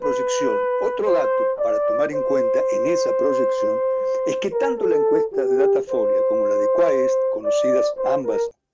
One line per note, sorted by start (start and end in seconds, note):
0.00 1.03 B4
1.03 1.56 C5
1.58 2.11 D5
2.12 4.51 C5
4.51 4.77 A#4
4.77 5.30 A4
5.31 5.85 G4
5.87 7.43 C5
7.43 7.96 D5
7.96 8.23 C5
8.23 8.50 A#4